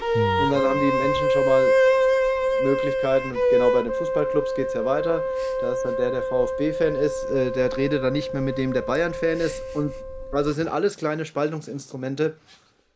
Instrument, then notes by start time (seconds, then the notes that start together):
violin
0.00 A#4
0.54 C5
3.34 B4
3.86 C5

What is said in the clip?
Mhm. Und dann haben die Menschen schon mal Möglichkeiten, genau bei den Fußballclubs geht es ja weiter. Da ist dann der, der VfB-Fan ist, äh, der redet dann nicht mehr mit dem, der Bayern-Fan ist. Und also sind alles kleine Spaltungsinstrumente,